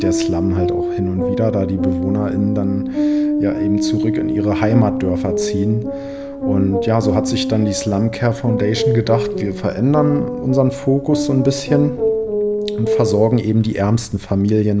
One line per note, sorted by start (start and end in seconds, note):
0.00 0.56 E4
0.56 1.15 F4
1.18 1.76 B3
1.77 2.94 C4
2.94 3.51 D4
3.51 4.68 D#4
4.70 5.25 C4
5.25 5.83 G#3
5.83 6.41 C#4
6.41 6.70 C4
6.71 7.00 A#3
7.00 7.58 C4
7.58 8.44 C#4
8.44 8.74 B3
8.75 9.04 A3
9.05 9.32 G#3
9.32 9.90 F#3
9.93 10.47 B3
10.47 11.05 C#4
11.08 11.36 D4
11.36 11.66 C#4
11.67 11.96 B3
11.97 12.26 A3
12.26 12.83 G#3
12.83 13.41 A3